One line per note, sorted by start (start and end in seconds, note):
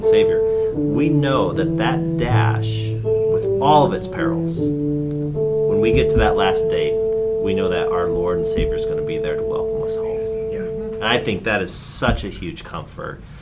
0.01 0.74 A3
0.74 1.50 D3
1.53 2.29 E3
2.29 3.03 A2
3.03 3.41 A3
3.42 3.80 G3
3.80 4.17 F#3
4.17 4.55 E3
4.57 5.33 D3
5.34 11.39 A3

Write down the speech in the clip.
and Savior, we know that that dash, with all of its perils, when we get to that last date, we know that our Lord and Savior is going to be there to welcome us home. Yeah. Mm-hmm. And I think that is such a huge comfort,